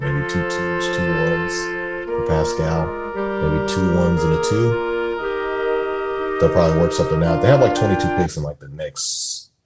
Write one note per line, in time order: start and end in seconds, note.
0.00 2.05 F3
0.00 3.13 F4
0.00 2.07 A4
0.00 2.06 C5
2.05 2.57 A#3
2.05 8.26 A#4
2.05 5.17 D5
2.59 3.11 G#3
3.13 4.12 G3
3.13 4.15 G4
4.12 5.16 A#3
4.12 4.67 G#4
4.68 5.20 F4
5.17 6.18 D#3
5.17 7.23 G4
5.17 7.23 D#5
6.18 7.21 D#4
7.23 8.26 D4
7.23 8.26 F4
7.23 7.75 F5
7.75 8.26 G5